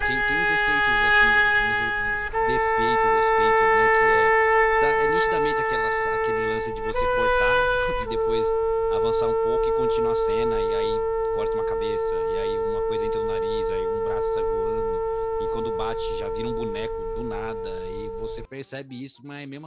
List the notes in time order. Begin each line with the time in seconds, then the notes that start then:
0.00 G#4
2.33 A4
6.93 B4
8.06 A4